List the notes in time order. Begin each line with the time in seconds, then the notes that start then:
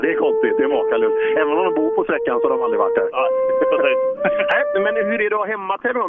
0.00 A4
2.11 A#4
3.13 C5
4.16 D5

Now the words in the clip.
Det är konstigt. Det är makalöst. Även om de bor på sträckan så har de aldrig varit där. Ja, precis. Nej, men hur är det att ha hemmatävling då?